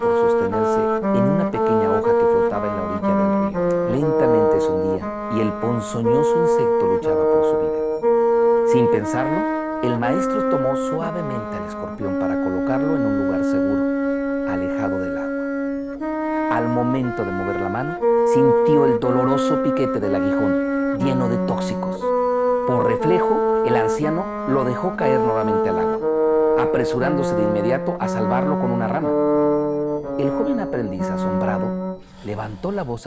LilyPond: \new Staff \with { instrumentName = "bassoon" } { \time 4/4 \tempo 4 = 60 ais8 a8 g8 a8 ais8 gis8 g8 f8 | dis4 gis4 ais4 dis4 | ais4 dis'4 c'4 gis4 | cis'1 |
dis'4 f'4 ais4 c'4 | cis'4 fis4 b4 a4 | gis4 a4 dis4 f4 | fis4 d4 cis4 fis4 | }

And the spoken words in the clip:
por sostenerse en una pequeña hoja que flotaba en la orilla del río. Lentamente se hundía y el ponzoñoso insecto luchaba por su vida. Sin pensarlo, el maestro tomó suavemente al escorpión para colocarlo en un lugar seguro alejado del agua. Al momento de mover la mano, sintió el doloroso piquete del aguijón, lleno de tóxicos. Por reflejo, el anciano lo dejó caer nuevamente al agua, apresurándose de inmediato a salvarlo con una rama. El joven aprendiz, asombrado, levantó la voz